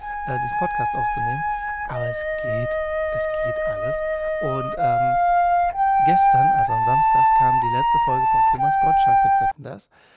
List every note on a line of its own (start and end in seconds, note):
0.00 1.90 G#5
1.91 4.76 D#5
4.76 5.71 F5
5.72 6.67 G5
6.67 7.62 A5
7.62 8.09 A#5
8.09 8.56 A5
8.57 9.52 G5